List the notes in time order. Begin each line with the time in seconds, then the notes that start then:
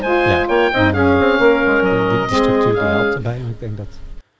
0.00 G#3 F4 C5 G#5
0.48 A#3 C#5 G5
0.72 C4 D#4 D#5
0.93 C#4 G#4 F5
1.20 C4
1.39 A#3 A#4
1.66 G#3
1.81 F#3 D#5
2.27 G#3 C4 G#4
2.73 C#3 G#3 F5